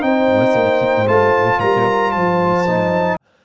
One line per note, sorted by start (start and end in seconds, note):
0.00 0.54 C4
0.00 1.05 D#4
0.00 1.59 C5
0.00 1.07 G5
0.54 1.06 A#3
1.07 1.59 A3
1.07 2.65 F4
1.07 1.59 A5
1.59 2.15 G3
1.59 2.12 A#4
1.59 2.11 A#5
2.11 3.17 F3
2.11 3.17 C5
2.11 3.16 A5
2.67 3.17 D#4